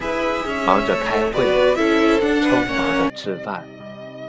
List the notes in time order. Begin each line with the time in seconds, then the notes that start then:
0.00 E4 G#4 B4 E5
0.45 C#4 C#5
0.88 A3 A4
1.33 B3 F#4 B4 D5
1.75 C#4 E4 A4 E5
2.20 D4 F#5
2.42 B4
2.66 A#3 C#4 C#5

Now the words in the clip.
忙着开会，匆忙的吃饭，